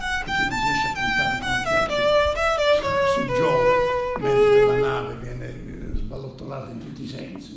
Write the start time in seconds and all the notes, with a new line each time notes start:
0.00 F#5
0.27 G5
0.50 A5
0.95 G5
1.42 F#5
1.65 E5
1.88 D5
2.35 E5
2.57 D5
2.82 C#5
3.28 B4
4.19 G#4